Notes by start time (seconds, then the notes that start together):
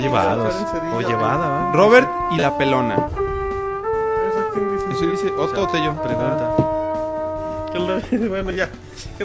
0.00 D4
0.34 E4
1.05 F4
2.40 D4
3.15 G4
3.83 A4
4.53 G4
5.60 F4
5.95 D#4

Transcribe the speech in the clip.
llevados. Cedillo, O llevada, ¿va? Robert y la pelona. ¿Eso quién dice? Eso dice Otto Tello. Pregunta. Que el David- bueno, ya. Que